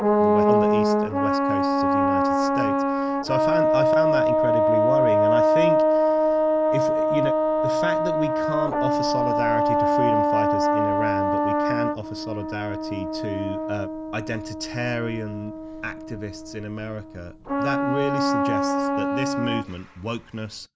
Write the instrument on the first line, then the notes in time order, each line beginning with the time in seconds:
trombone
0.00 G#3
1.10 C#4
3.26 D#4
8.73 D4
11.96 D#4
17.48 C#4